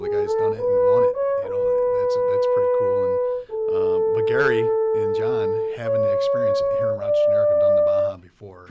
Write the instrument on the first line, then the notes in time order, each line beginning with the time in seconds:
horn
0.00 G#4
0.26 A4
0.58 B4
1.14 C#5
1.44 B4
3.49 A4
5.82 C#5
6.99 D5